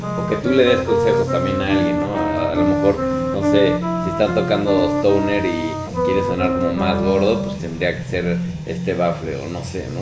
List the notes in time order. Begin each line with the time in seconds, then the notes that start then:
0.00 G#3
0.42 C#4
0.64 C4
0.85 A#3
1.26 C4
1.67 D4
2.13 D#4
2.53 D4
2.95 C4
3.40 D4
3.80 E4
4.25 F4
4.64 D4
5.06 D#4
5.93 B3
6.36 C4
6.75 G3